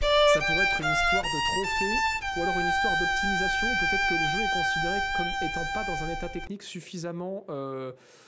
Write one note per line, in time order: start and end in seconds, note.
0.02 0.39 D5
0.39 0.80 G5
0.82 1.23 F5
1.23 1.63 A#5
1.63 2.21 A5
2.21 6.46 G5